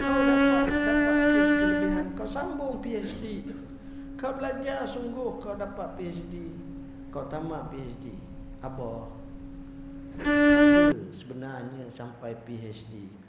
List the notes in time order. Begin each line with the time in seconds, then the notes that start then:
0.00 C#4
0.68 D4
2.01 C#4
10.25 D4